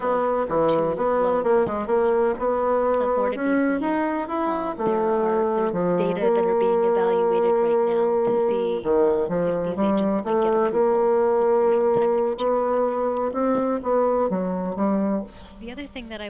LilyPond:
\new Staff \with { instrumentName = "bassoon" } { \time 4/4 \tempo 4 = 126 b4 e4 b4 ais8 gis8 | ais4 b2 cis'4 | dis'4 e'4 a2 | f4 ais2.~ |
ais2~ ais8 dis4 f8~ | f8 g4 a4 ais4.~ | ais2 b2 | c'4 b4 fis4 g4 | }